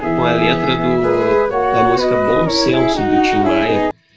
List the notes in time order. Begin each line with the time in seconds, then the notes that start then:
0.00 E3 B3 G#4 E5
1.01 G#3 G#4 B4
1.50 A#3 F#4 C#5 F#5
1.95 B3 B4 D#5
2.43 C#4 E4 A#4 C#5
2.71 G#4 E5
2.94 D#4 F#4 F#5
3.42 C#4 E4 G#4 E5
3.67 B3 D#4 D#5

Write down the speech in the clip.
com a letra do, da música Bom Senso, do Tim Maia.